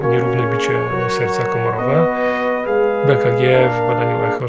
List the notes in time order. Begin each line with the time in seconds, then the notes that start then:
0.00 A#3 C#4 F#4 C#5
0.44 G#4
0.89 F#3 F#4 A#4
1.77 B3 B4 D#5
2.63 G#3 G#4 F5
3.50 D4 A#4
3.56 A#3
3.97 G#4